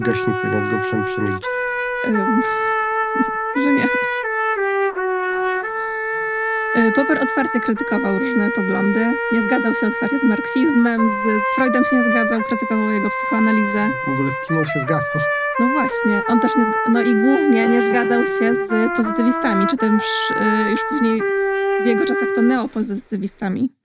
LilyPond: \new Staff \with { instrumentName = "trumpet" } { \time 4/4 \tempo 4 = 85 fis'2 b'4 a'4~ | a'4 b'4 a'8 g'8 fis'4 | a'2. ais'4~ | ais'2.~ ais'8 c''8~ |
c''8 d''4 c''2~ c''8~ | c''8 d''16 e''16 d''4 c''8 ais'8 a'4 | g'2~ g'8 f'8 e'4 | a'2 g'2 | }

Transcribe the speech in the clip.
gaśnicy, więc go przemilczę. Ym, że nie. Y, Popper otwarcie krytykował różne poglądy. Nie zgadzał się otwarcie z marksizmem, z, z Freudem się nie zgadzał, krytykował jego psychoanalizę. W ogóle z kim on się zgadzał? No właśnie, on też nie, no i głównie nie zgadzał się z pozytywistami, czy też y, już później w jego czasach to neopozytywistami.